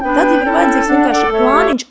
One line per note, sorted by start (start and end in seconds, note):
0.00 0.45 B3
0.00 0.45 D4
0.00 0.45 B4
0.00 0.86 G5
0.45 0.86 C#4
0.45 0.85 E4
0.45 1.09 A4
0.85 1.07 D4
0.85 1.27 D4
0.85 1.29 F#5
1.11 1.52 A4
1.11 1.32 D5
1.27 1.70 A3
1.27 1.73 E5
1.33 1.73 C#5
1.52 1.73 G4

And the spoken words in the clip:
tad jau ir vajadzīgs vienkārši plāniņš